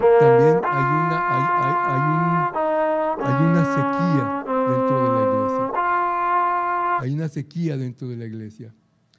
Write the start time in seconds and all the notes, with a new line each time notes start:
0.00 A#3
0.64 F4
2.53 D#4
3.19 C#4
4.45 C4
5.75 F4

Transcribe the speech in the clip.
también hay una, hay, hay, un, hay una sequía dentro de la iglesia. Hay una sequía dentro de la iglesia.